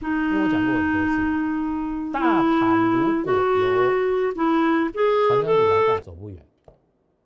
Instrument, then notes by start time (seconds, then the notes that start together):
clarinet
0.01 D#4
2.18 E4
3.24 F#4
4.35 E4
4.93 G#4
5.44 A4